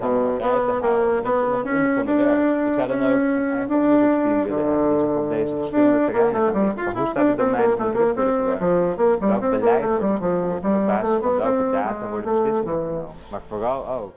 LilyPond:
\new Staff \with { instrumentName = "bassoon" } { \time 4/4 \tempo 4 = 147 b,4 b4 ais4 b4 | cis'4 d'2 cis'4~ | cis'4 d'2 d4~ | d2 d'4 ais8 a8 |
g8 f'8 e'8 d'8 c'8 ais8 a8 ais8 | c'4 f4 ais8 g8 c'8 ais8 | a8 g8 f4 g4 a8 b8 | c'4 gis4 a4 e4 | }